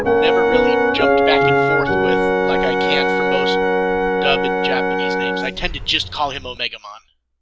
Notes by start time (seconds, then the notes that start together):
0.00 A#3 C#4 F#5
0.07 A#4
0.51 B3
0.95 C#4 G#4 F5
1.41 C#3
1.85 F#3 A#4 F#5